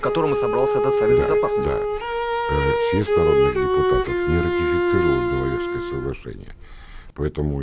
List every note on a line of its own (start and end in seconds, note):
0.00 2.00 G#4
2.00 3.02 A#4
3.06 3.55 G#4
3.55 4.05 F#4
4.07 6.10 F4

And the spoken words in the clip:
которым и собрался этот Совет да, Безопасности. Да. Э, съезд народных депутатов не ратифицировал Беловежское соглашение. Поэтому